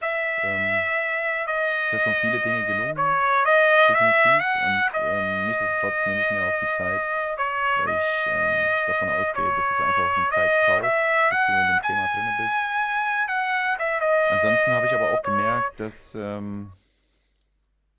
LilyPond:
\new Staff \with { instrumentName = "trumpet" } { \time 4/4 \tempo 4 = 122 e''2. dis''4~ | dis''2 cis''4 dis''4 | e''4 fis''4 dis''2~ | dis''2. cis''4 |
dis''2. cis''4~ | cis''4 dis''4 e''4 fis''4 | gis''2. fis''4 | e''8 dis''2~ dis''8 cis''4 | }